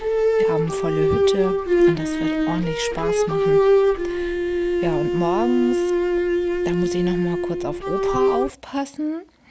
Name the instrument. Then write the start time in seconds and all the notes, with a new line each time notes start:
viola
0.00 A4
0.68 G4
1.66 F4
1.95 D#4
2.62 A#4
2.99 G#4
3.28 G4
3.97 F4
7.81 G4